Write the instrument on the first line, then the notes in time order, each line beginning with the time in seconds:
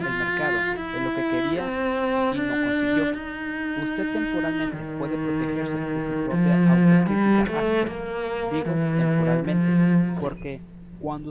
cello
0.00 F4
0.76 E4
1.58 C4
2.35 D4
3.14 D#4
4.72 D#3
6.31 F3
7.06 G3
7.47 A3
7.87 A#3
8.65 E3
9.45 F3